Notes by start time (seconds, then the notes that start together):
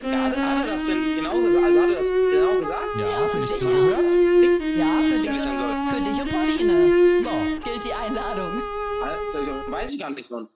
0.02 C4
0.34 C#4
0.64 D#4
1.31 F4
1.96 F#4
2.62 G#4
3.61 F#4
3.94 F4
4.59 D#4
5.26 C#4
6.26 D#4
6.58 F4
7.25 D#4
7.62 G#4